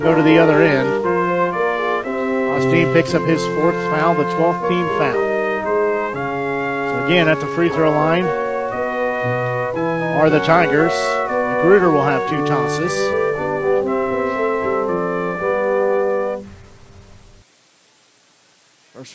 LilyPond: <<
  \new Staff \with { instrumentName = "trumpet" } { \time 4/4 \tempo 4 = 117 ais'2 c''4 d''4 | e''2 c''2~ | c''4 cis''4 dis''4 c''4 | f''2 cis''2~ |
cis''4 dis''2 gis''4 | fis''4 e''4 d''4 cis''4 | d''2. e''4~ | e''4 d''2. | }
  \new Staff \with { instrumentName = "horn" } { \time 4/4 f'4 g'8 ais'4 c''8 ais'8 gis'8 | g'2 a'2~ | a'4 ais'2 gis'4~ | gis'1 |
cis''4 b'2. | ais'8 b'8 cis''4 b'4 ais'4 | a'4 b'4 g'2 | a'2 g'2 | }
  \new Staff \with { instrumentName = "trombone" } { \time 4/4 d'2 f'2 | c'2. f'4~ | f'2 dis'2 | cis'2. e'4 |
fis'2. e'8 dis'8 | cis'4 fis'2.~ | fis'4 g'4 d'8 b8 c'4~ | c'2 b2 | }
  \new Staff \with { instrumentName = "tuba" } { \time 4/4 ais8 a8 g4 f4 ais4 | c'4 c4 f2~ | f4 ais8 gis8 g4 gis4 | cis2. cis'8 b8 |
ais4 b4 b,4 e4 | fis8 gis8 ais4 b4 fis4 | d4 g8 a8 b8 g8 c'8 b8 | a8 g8 f4 g2 | }
>>